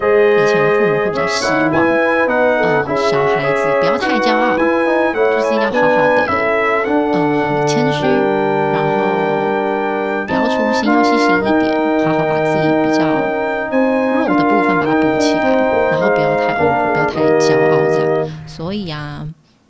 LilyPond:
<<
  \new Staff \with { instrumentName = "trumpet" } { \time 4/4 \tempo 4 = 105 dis''2 e''8 fis''8 gis''4 | fis''4 e''2 fis''4 | gis''4 fis''8 gis''16 a''16 gis''4 e''4 | fis''2 g''2~ |
g''2 a''4 f''4 | g''1 | gis''4 f''4 g''2 | f''2 dis''2 | }
  \new Staff \with { instrumentName = "horn" } { \time 4/4 c''2 cis''4 b'4~ | b'8 a'8 gis'4 cis''4 b'4~ | b'4 cis''4 b'4 a'4~ | a'2 ais'2~ |
ais'2 c''4 ais'4~ | ais'1 | c''4 ais'2 c''4~ | c''4 ais'8 gis'8 g'2 | }
  \new Staff \with { instrumentName = "trombone" } { \time 4/4 gis'2~ gis'8 e'4. | dis'4 e'8 fis'8 gis'4 fis'4 | e'8 dis'8 e'4 d'4 e'4 | d'1~ |
d'2 dis'4 f'4 | dis'1~ | dis'4 f'4 dis'2~ | dis'4 d'4 ais2 | }
  \new Staff \with { instrumentName = "tuba" } { \time 4/4 gis2 cis'8 dis'8 e'4 | b4 cis'2 dis'4 | e'4 a4 b4 cis'4 | d'4 d4 g2~ |
g2 c'4 d'4 | dis'4 dis4 dis'4 cis'4 | c'4 d'4 dis'8 d'8 c'8 ais8 | gis4 ais4 dis2 | }
>>